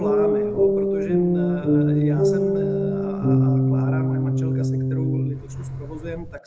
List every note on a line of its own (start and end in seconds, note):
0.00 0.54 G#3
0.56 1.09 G3
1.09 1.62 F3
1.63 2.16 D3
2.16 3.21 G3
3.21 5.36 C3